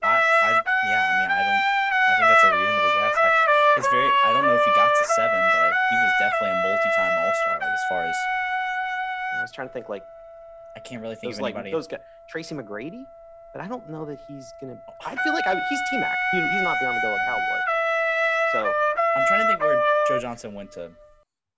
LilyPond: \new Staff \with { instrumentName = "trumpet" } { \time 4/4 \tempo 4 = 95 e''4 fis''4 g''4 fis''8 e''8 | d''4 e''8 d''8 cis''4 d''4 | e''4 fis''4 e''2 | fis''2. e''4~ |
e''1~ | e''1 | fis''1 | e''4. d''8 e''4 d''4 | }